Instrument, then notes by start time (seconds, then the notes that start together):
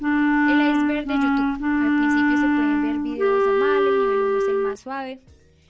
clarinet
0.00 D4
1.04 C#4
1.59 D4
3.16 G4